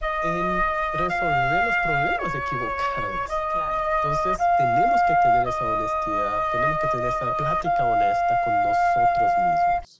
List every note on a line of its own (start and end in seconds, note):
0.00 1.09 D#5
1.09 2.18 F5
2.18 3.27 C#5
3.28 4.37 D#5
4.38 5.44 F5
5.44 7.63 D#5
7.63 9.81 F5